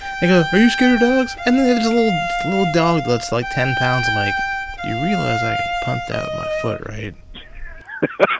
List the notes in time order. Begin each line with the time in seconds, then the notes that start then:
0.00 G5
1.37 F5
3.41 G5
4.77 F5
6.11 D#5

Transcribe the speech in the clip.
They go, "Are you scared of dogs?" And then there's a little little dog that's like 10 pounds. I'm like, "You realize I can punt that with my foot, right?"